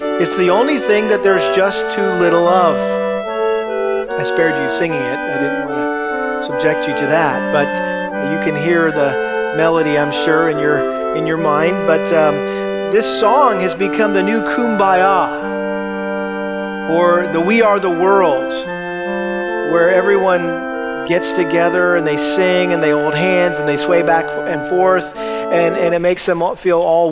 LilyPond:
<<
  \new Staff \with { instrumentName = "clarinet" } { \time 4/4 \tempo 4 = 74 d''4. e''8 fis''4 e''4~ | e''4 fis''4 g''4 fis''4 | g''4 a''4 g''8 fis''4. | g''8 fis''8 e''4 d''2 |
e''4 fis''2 g''4~ | g''2. a''4~ | a''4 g''4 a''4 fis''4~ | fis''2. e''4 | }
  \new Staff \with { instrumentName = "clarinet" } { \time 4/4 a'4 b'8 cis''8 d''2 | cis''8 b'8 cis''4 b'4 a'4 | b'4 c''4 b'4 c''4 | b'8 a'8 g'8 a'8 b'2 |
c''8 b'8 a'2 ais'4~ | ais'4 b'4 c''2~ | c''4. ais'8 a'2~ | a'2.~ a'8 g'8 | }
  \new Staff \with { instrumentName = "horn" } { \time 4/4 fis'4. g'8 a'4 b'4 | a'8 g'8 fis'8 e'8 d'2~ | d'2. a'4 | d'4 e'8 fis'8 g'2~ |
g'4 d'2.~ | d'2 e'4 f'4~ | f'4 e'2 d'4~ | d'2. cis'4 | }
  \new Staff \with { instrumentName = "bassoon" } { \time 4/4 d'8 cis'8 b4 a4 g4 | a4 ais4 b8 cis'8 d'8 c'8 | b8 a8 g8 fis8 g4 a4 | b4 c'4 g2 |
c'4 d'4 d4 g4~ | g2 c'4 f8 g8 | a8 ais8 c'4 cis'4 d'4~ | d'4 d2 a4 | }
>>